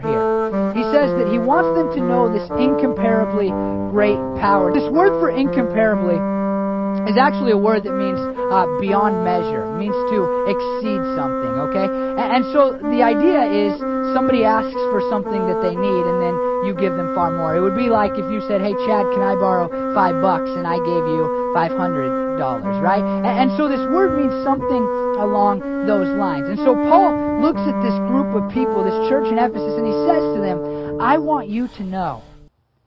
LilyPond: \new Staff \with { instrumentName = "bassoon" } { \time 4/4 \tempo 4 = 61 a8 g16 a16 f8 e8 f8 d8 g8 g,8 | c8 d8 e8 f8 g2 | c'8 b8 a4 b4 c'4~ | c'4 d'4 c'4 b8 a8 |
b4 c'2 b4 | c'4 b4 c'4 g4 | c'4 b4 cis'4 d'4 | g4 a4 d2 | }